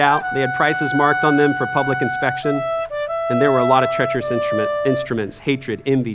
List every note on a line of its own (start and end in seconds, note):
0.00 0.21 G5
0.21 2.42 F#5
2.42 2.87 E5
2.89 3.07 D5
3.07 4.18 E5
4.19 5.08 D5